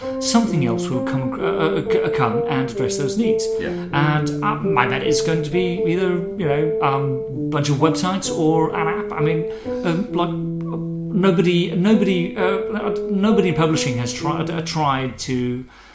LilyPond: \new Staff \with { instrumentName = "tuba" } { \time 4/4 \tempo 4 = 131 c'4 f4 c'4 g4 | a4 ais4 g4 a4 | f8 e8 d4 g4 a4 | ais8 a8 g4 a2 |
d4 d'8 cis'8 b8 a8 gis4 | a4 b4 e2~ | e2 b4 a4 | gis4 ais4 b4 e4 | }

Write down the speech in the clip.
something else will come uh, uh, come and address those needs. Yeah. And uh, my bet is going to be either you know um, bunch of websites or an app. I mean, um, like nobody nobody uh, nobody in publishing has tried uh, tried to